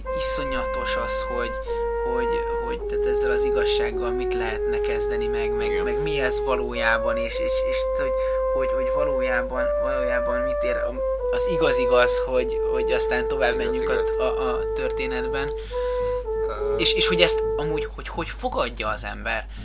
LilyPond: \new Staff \with { instrumentName = "horn" } { \time 4/4 \tempo 4 = 107 c''2. ais'4~ | ais'4 gis'2 fis'4 | gis'1 | cis''4 c''2.~ |
c''4 d''2~ d''8 c''8 | b'2 a'2~ | a'1 | b'4 a'8 gis'8 a'2 | }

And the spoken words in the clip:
iszonyatos az, hogy, hogy, hogy tehát ezzel az igazsággal mit lehetne kezdeni meg, meg, meg mi ez valójában, és, és, és hogy, hogy, hogy valójában, valójában mit ér az igaz-igaz, hogy, hogy aztán tovább igaz, menjünk igaz. A, a, történetben. Uh... És, és hogy ezt amúgy, hogy hogy fogadja az ember.